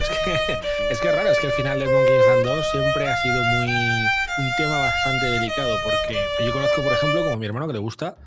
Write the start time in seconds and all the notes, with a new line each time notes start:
0.00 D#5
0.63 D5
1.84 C5
2.44 D#5
3.05 F5
3.66 G5
4.27 F5
5.47 D#5
6.13 D5